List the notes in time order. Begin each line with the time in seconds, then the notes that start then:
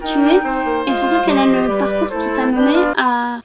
0.00 D#4 A#4 G5
0.23 D4
0.43 C4 C5
0.64 A#3
0.85 G#3 F4 F5
1.24 G3 G4 D#5
1.46 F3
1.67 G3 B4 D5
2.09 A3 E4 A4 C5
2.52 B3 D4 G4 D5
2.73 F4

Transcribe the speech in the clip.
tu es et surtout, quel est le parcours qui t'a mené à